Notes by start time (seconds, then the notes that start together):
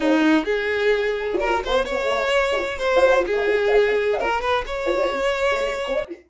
0.00 D#4
0.45 G#4
1.39 A#4
1.64 C5
1.85 C#5
2.78 C5
3.26 G#4
4.19 A#4
4.41 B4
4.66 C#5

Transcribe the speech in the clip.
help him. There is only one person that I know that can help. Amen. He is called the